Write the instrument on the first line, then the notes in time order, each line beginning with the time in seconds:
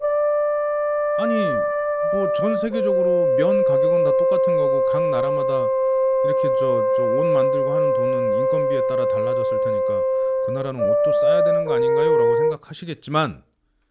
horn
0.00 D5
2.70 C5
10.77 D5
11.66 A#4